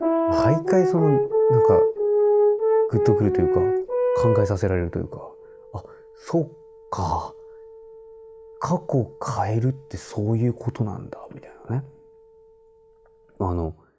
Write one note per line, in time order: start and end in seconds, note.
0.01 0.64 E4
0.64 0.96 F#4
0.97 1.29 G#4
1.30 1.94 A4
1.95 2.58 G#4
2.58 2.91 A4
2.92 3.21 G#4
3.21 3.86 F#4
3.88 4.52 B4
4.52 13.55 A4